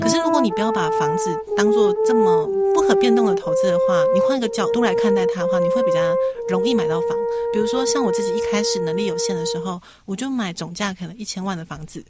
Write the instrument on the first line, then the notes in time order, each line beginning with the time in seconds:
horn
0.00 E4
0.48 A4
1.47 G#4
1.95 A4
2.43 G4
3.42 C5
4.41 A#4
5.37 C5
6.35 A#4